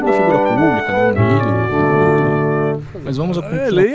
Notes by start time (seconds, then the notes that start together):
0.00 G3 D4 B4 E5
0.30 F#5
0.45 G5
0.56 A3 A4 F#5
0.89 B3
1.15 A2 C#4 G4 E5
1.39 F#4 D5
1.69 D3 A3